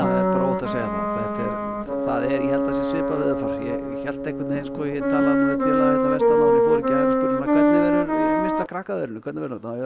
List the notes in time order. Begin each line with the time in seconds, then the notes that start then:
0.00 F#3
0.63 G#3
1.85 C#3
4.98 C#4
5.58 C4
6.19 A#3
6.81 C4
7.45 D4
8.06 D#4